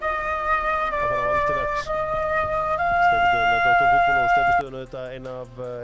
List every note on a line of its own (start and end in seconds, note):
0.00 0.91 D#5
0.91 1.83 D5
1.85 2.77 D#5
2.77 4.61 F5